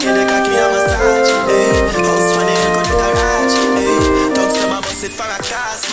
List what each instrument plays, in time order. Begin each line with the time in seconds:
0.00 tuba C4, trombone G4, horn D#5, trumpet G5
0.51 tuba A#3, horn D5
0.97 tuba A3, trombone C4, horn C5, trumpet F5
1.44 tuba G3, horn A#4, trumpet D#5
1.92 tuba F3, trombone F4, horn A4, trumpet D5
2.39 trumpet D#5
2.88 tuba A#3, horn A#4, trumpet D5
3.37 tuba C4
3.84 tuba D#4, trombone G4, trumpet C5
4.29 tuba C4, trombone D#4, trumpet D5
4.55 trumpet D#5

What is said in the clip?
get the cocky, a massage, hey. House hill, could the garage, hey. Tongues them, I bust it for a cast,